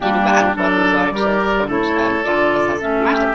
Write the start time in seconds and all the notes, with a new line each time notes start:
0.00 G3 A#3 D4 G4
0.53 F#3 D4 A4 D5
1.11 G3 G4 A#4
1.67 A3 E4 A4 C#5
2.23 D3 F4 D5
2.79 A3 C#4 E5
3.11 G4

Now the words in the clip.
die du beantworten solltest. Und ähm, ja, das hast du gemacht. Das